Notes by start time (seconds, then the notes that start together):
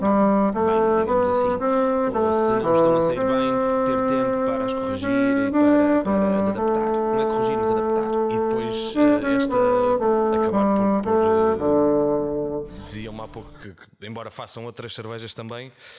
0.00 G3
0.53 A3
1.06 B3
1.59 C4
2.12 A3
2.61 E3
3.14 C4
5.01 C#4
5.51 D4
6.04 G3
6.56 A3
8.94 D4
9.21 C#4
9.49 B3
9.99 A3
10.51 G3
11.04 A3
11.58 D3